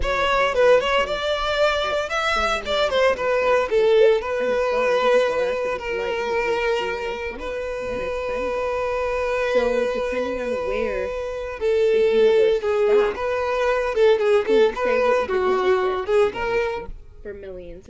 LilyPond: \new Staff \with { instrumentName = "violin" } { \time 4/4 \tempo 4 = 114 cis''4 b'8 cis''8 d''2 | e''4 d''8 c''8 b'4 a'4 | b'2. ais'4~ | ais'2 b'2~ |
b'1~ | b'2 a'2 | gis'4 b'4. a'8 gis'8 a'8 | b'4 fis'4. gis'8 ais'4 | }